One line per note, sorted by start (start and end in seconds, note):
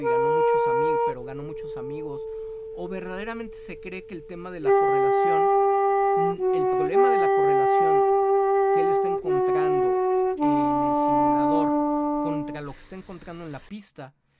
0.00 1.14 A#4
1.14 4.60 A4
4.60 6.34 G4
6.35 6.89 F#4
6.89 9.20 G4
9.20 10.35 F#4
10.35 12.66 D4